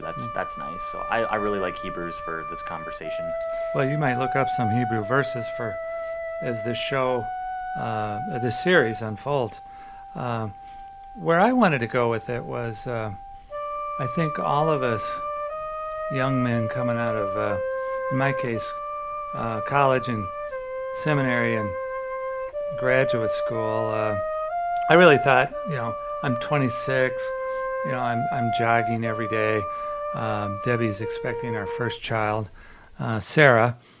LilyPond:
\new Staff \with { instrumentName = "flute" } { \time 4/4 \tempo 4 = 60 d''2. e''4 | fis''4 e''2 fis''4~ | fis''4 g''2.~ | g''4. d''2 dis''8~ |
dis''8 d''4 c''4 d''4.~ | d''8 c''2 d''4 dis''8~ | dis''8 f''4 d''4. c''4 | f''4 d''2 ais'4 | }